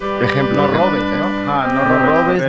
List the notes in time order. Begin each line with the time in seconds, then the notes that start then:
0.00 G3 G4 B4 D5
0.78 D4
1.59 C4 G4 D#5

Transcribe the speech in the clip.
Ejemplo. no ejemplo. robes, ¿no? ok. Ajá, no No robes.